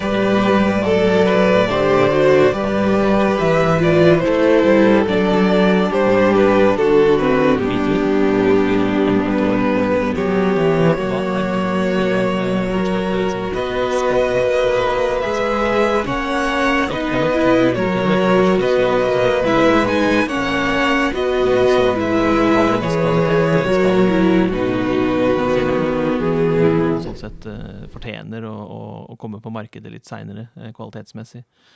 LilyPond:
<<
  \new Staff \with { instrumentName = "violin" } { \time 4/4 \tempo 4 = 71 d''1 | e''8 d''8 c''4 d''4 c''8 b'8 | a'8 b'8 g'2 b'4 | cis''1 |
dis''2 e''4 fis''4 | dis''4 cis''4 dis''4 e''8 gis''8 | fis''4 dis''4 e''4 cis''4~ | cis''4 b'2 gis'4 | }
  \new Staff \with { instrumentName = "violin" } { \time 4/4 b'4 a'8 b'8 c''4 b'4~ | b'4 a'2 g'4 | fis'4 d'2. | g'4 fis'2 ais'4 |
b'2. cis''4 | b'4 ais'4 b'2 | cis''4 b'2. | ais'4 fis'2~ fis'8 e'8 | }
  \new Staff \with { instrumentName = "viola" } { \time 4/4 g'4 a'4 g'8 fis'8 g'4~ | g'8 f'8 e'4 d'2~ | d'8 c'8 b2.~ | b4 ais2 fis'4~ |
fis'2 gis'4 cis'4 | dis'8 e'8 fis'2 e'8 dis'8 | cis'4 fis'4 e'4 gis'4 | fis'8 e'8 dis'4 b2 | }
  \new Staff \with { instrumentName = "cello" } { \time 4/4 g4 fis4 d4 g4 | e4 a8 g8 fis4 g4 | d4 g2. | fis8 e8 fis2. |
b4 ais4 gis4 ais4 | b4 fis4 b8 ais8 gis4 | ais4 b4 gis4 e4 | fis4 b,4 dis4 e4 | }
>>